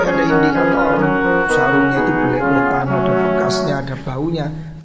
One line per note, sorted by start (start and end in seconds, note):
0.00 0.23 F3
0.00 1.46 C#4
0.00 0.29 G#4
0.00 0.50 C#5
0.27 0.51 D#3
0.27 0.52 F#4
0.53 0.77 F3
0.53 0.75 G#4
0.53 0.99 B4
0.75 0.97 C#3
0.75 0.98 F4
0.97 1.20 F#3
0.97 2.39 F#4
0.97 1.46 A#4
1.23 1.46 F3
1.47 1.67 D#3
1.47 1.68 B3
1.47 1.67 B4
1.67 1.91 C#3
1.67 1.92 C#4
1.67 1.90 A#4
1.92 2.40 B2
1.92 2.38 D#4
1.92 2.85 G#4
2.39 2.86 C#3
2.39 2.62 C#4
2.39 2.84 F4
2.62 2.85 B3
2.84 3.81 F#3
2.84 3.81 A3
2.84 3.78 C#4
2.84 3.79 F#4